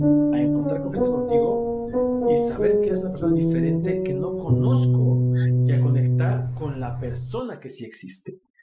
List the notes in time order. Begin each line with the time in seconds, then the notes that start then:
0.00 D4
0.62 C#4
0.96 B3
1.28 A#3
1.92 B3
2.21 A#3
2.57 G#3
2.88 F#3
3.21 E3
3.82 F#3
4.48 B2